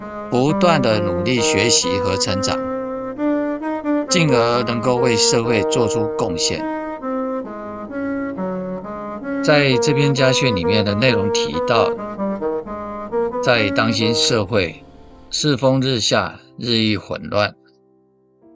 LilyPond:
\new Staff \with { instrumentName = "bassoon" } { \time 4/4 \tempo 4 = 133 gis4 g4 f4 dis4 | b4 c'2 d'4 | dis'8 d'8 c'8 ais8 gis4 ais4 | dis2~ dis8 dis'4 c'8~ |
c'8 gis4 cis'4 fis4 gis8~ | gis8 cis'4 ais4 b4 ais8 | gis8 ais4 b8 ais8 gis8 g8 dis8 | gis4 ais8 b8 cis'4 dis4 | }